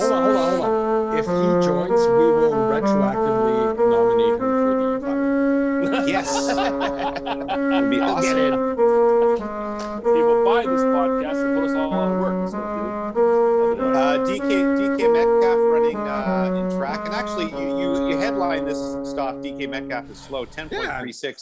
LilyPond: \new Staff \with { instrumentName = "bassoon" } { \time 4/4 \tempo 4 = 96 c'4 a4 f4 ais4 | a8 g8 a4 ais4 c'4 | cis'2 cis2 | cis'4 c'4 ais4 gis4 |
ais4 c'4 cis'4 fis4 | gis4 ais4 c'4 cis'4 | ais4. gis8 fis4 gis4 | cis1 | }